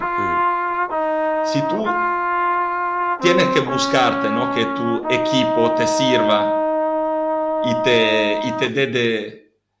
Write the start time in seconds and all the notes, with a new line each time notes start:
0.00 F4
0.89 D#4
1.85 F4
3.19 C4
3.67 C#4
5.02 D#4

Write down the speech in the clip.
Mm. Si tú tienes que buscarte, ¿no? Que tu equipo te sirva y te, y te dé de,